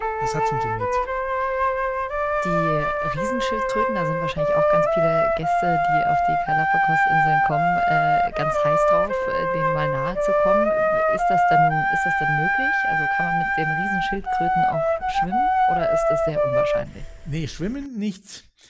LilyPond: \new Staff \with { instrumentName = "flute" } { \time 4/4 \tempo 4 = 114 a'4. b'8 c''2 | d''2 c''2~ | c''16 d''4 e''4 f''4.~ f''16~ | f''16 g''2 f''4. dis''16~ |
dis''16 d''4 c''2 d''8.~ | d''16 dis''4 f''4 g''4.~ g''16~ | g''2. fis''4 | e''8 fis''16 g''16 fis''4 e''4 d''4 | }